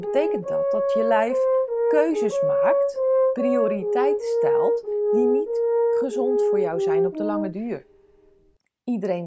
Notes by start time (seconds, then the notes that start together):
0.00 G#4
0.43 C#5
1.28 C5
1.67 A#4
2.12 G#4
2.29 C#5
2.94 C5
3.36 C#5
3.78 G#4
4.19 A#4
4.83 G#4
5.46 A#4
6.08 G#4
6.72 G4
7.12 D#4